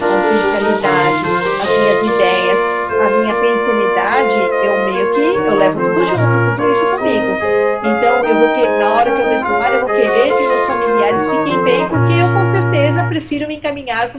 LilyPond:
<<
  \new Staff \with { instrumentName = "trumpet" } { \time 4/4 \tempo 4 = 146 ais'2 f''4 c''4 | dis''4 d''2 c''4 | d''2 f''4 dis''4 | cis''8 c''8 cis''4 c''4 ais'4 |
cis''4 dis''2 f''4 | g''4 gis''4 g''4 f''4 | dis''4 f''8 dis''8 cis''8 c''8 cis''4 | c''4 ais'2. | }
  \new Staff \with { instrumentName = "horn" } { \time 4/4 f'4 g'8 a'8 ais'4 a'8 ais'8 | c''4 ais'2 c''4 | ais'2 c''2 | ais'2 a'4 f'4 |
ais'4 gis'8 ais'8 c''4 cis''8 c''8 | ais'4 c''4 ais'4 gis'8 ais'8 | c''2 ais'2 | a'4 f'2. | }
  \new Staff \with { instrumentName = "trombone" } { \time 4/4 d'4. dis'8 f'4. g'8 | f'1~ | f'1~ | f'4 fis'8 dis'8 c'8 cis'16 dis'16 cis'4 |
f'4 dis'4 gis'2 | dis'2 cis'8 dis'8 f'8 g'8 | gis'8 fis'8 f'2 fis'8 dis'8 | c'8 cis'16 dis'16 cis'2. | }
  \new Staff \with { instrumentName = "tuba" } { \time 4/4 ais8 a8 g4 d8 dis8 f8 g8 | a4 ais2 a4 | ais2 a2 | ais4 dis4 f4 ais,4 |
ais4 c'4 gis4 cis'4 | dis'4 gis4 ais8 c'8 cis'4 | gis4 a4 ais4 dis4 | f4 ais,2. | }
>>